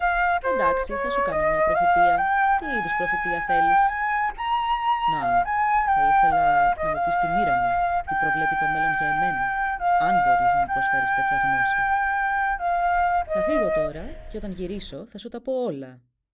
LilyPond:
\new Staff \with { instrumentName = "flute" } { \time 4/4 \tempo 4 = 138 f''4 c''4 cis''4 dis''4 | f''4 g''4 gis''2 | g''4 gis''4 ais''2 | f''8 gis''4 g''4 f''4 dis''8 |
f''2~ f''8 g''4.~ | g''2~ g''8 f''4.~ | f''8 g''2.~ g''8~ | g''4 f''4. dis''4. | }